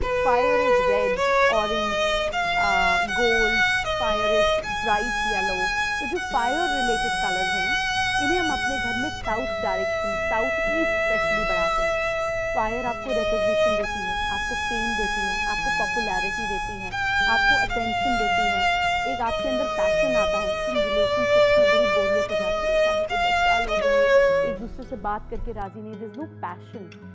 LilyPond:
\new Staff \with { instrumentName = "violin" } { \time 4/4 \tempo 4 = 78 b'4. cis''8 dis''4 f''4 | fis''4 dis''4 gis''2 | fis''1 | e''1~ |
e''4 dis''4 gis''2~ | gis''2 g''4 f''4~ | f''4 dis''2 d''4~ | d''4 dis''4 f''8. dis''16 cis''4 | }